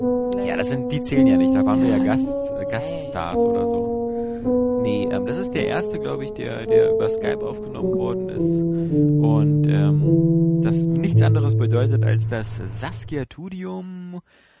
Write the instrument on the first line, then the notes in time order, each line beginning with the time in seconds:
tuba
0.00 B3
1.14 C4
2.23 C#4
3.32 A#3
4.44 B3
5.56 G#3
6.67 A3
7.21 G#3
7.80 F#3
8.36 E3
8.89 D3
10.04 E3
11.11 A2